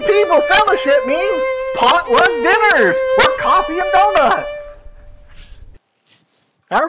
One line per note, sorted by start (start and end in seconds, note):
0.00 0.65 D5
0.65 2.02 C5
2.05 2.73 A#4
2.73 3.38 C5
3.38 4.74 D5